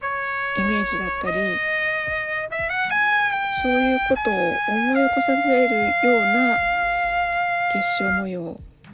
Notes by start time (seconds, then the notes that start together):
0.01 C#5
1.24 D#5
2.50 E5
2.69 F#5
2.90 G#5
3.31 G5
4.15 G#5
4.95 F5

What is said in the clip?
イメージだったりそういうことを思い起こさせるような結晶模様